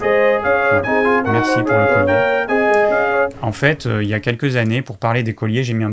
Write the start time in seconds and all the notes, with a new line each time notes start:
0.00 G#3 G#4 C5 D#5
0.42 C#4 C#5 F5
0.82 C4 D#4 G#4 G#5
1.04 F4
1.24 D#4 F#4 A#4 F#5
1.45 C5
1.63 C#4 G#4 C#5 F5
1.89 B3
2.06 A#3 A#4 G5
2.47 C4 G#4 D#5 G#5
2.68 G#3
2.89 C#4 F5
3.10 C#5